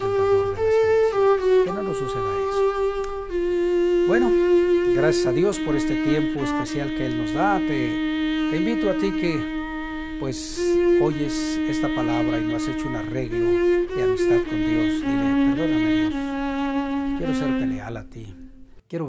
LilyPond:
\new Staff \with { instrumentName = "viola" } { \time 4/4 \tempo 4 = 108 g'4 a'4 g'8 fis'8 g'4~ | g'2 f'2~ | f'2 dis'4. d'8 | dis'1~ |
dis'2. f'4 | dis'1 | f'4 fis'8 f'8 dis'4 cis'4 | dis'4 cis'2 c'4 | }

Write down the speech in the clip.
del dador de las bendiciones. Que no nos suceda eso. Bueno, gracias a Dios por este tiempo especial que Él nos da. Te, te invito a ti que pues oyes esta palabra y no has hecho un arreglo de amistad con Dios. Dile, perdóname Dios, quiero serte leal a ti, quiero